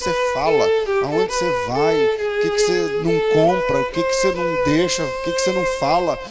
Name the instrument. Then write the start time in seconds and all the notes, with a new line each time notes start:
violin
0.01 B4
0.45 A4
0.85 G4
1.11 A4
1.28 B4
1.74 A4
2.18 G#4
3.06 A4
3.47 B4
3.93 C5
4.35 B4
4.77 C5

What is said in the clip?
você fala, aonde você vai, o que, que você não compra, o que, que você não deixa, o que, que você não fala,